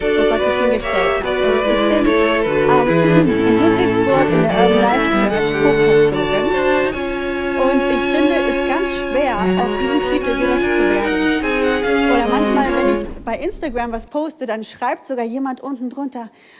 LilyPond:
<<
  \new Staff \with { instrumentName = "violin" } { \time 4/4 \tempo 4 = 147 d''2 e''4 d''4~ | d''4 cis''4 b'2 | a'2. d''4 | e''4 fis''2 a''4~ |
a''4 gis''2.~ | gis''2. ais''4~ | ais''4 gis''2 fis''4 | gis''8 fis''8 f''4 dis''4 cis''4 | }
  \new Staff \with { instrumentName = "violin" } { \time 4/4 a'4 b'4 cis''4 b'4~ | b'4 a'2 gis'4 | e'2 fis'8 g'8 a'4 | e'4 a'8 g'8 a'4 d''4 |
c''4 cis''2.~ | cis''1~ | cis''4. b'8 ais'2 | gis'2~ gis'8 fis'8 f'4 | }
  \new Staff \with { instrumentName = "viola" } { \time 4/4 fis'2 g'4 fis'4 | e'2 fis'4 e'8 d'8 | cis'2 d'4 a8 b8 | cis'8 b8 a2 fis'4~ |
fis'4 f'2.~ | f'2. fis'4~ | fis'4. f'4. dis'4~ | dis'4 cis'4 c'4 cis'8 f'8 | }
  \new Staff \with { instrumentName = "cello" } { \time 4/4 d'4 b4 ais4 b8 a8 | gis4 a4 d4 e4 | a,2 d8 e8 fis8 g8 | a8 g8 d2. |
d'8. dis'16 cis'2.~ | cis'2. fis8 gis8 | ais8 b8 cis'4 d'4 dis'4 | c'4 cis'4 gis4 ais8 gis8 | }
>>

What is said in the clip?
wo Gott dich hingestellt hat. Und ich bin ähm, in Ludwigsburg in der Urban Life Church Co-Pastorin. Und ich finde es ganz schwer, auf diesem Titel gerecht zu werden. Oder manchmal, wenn ich bei Instagram was poste, dann schreibt sogar jemand unten drunter,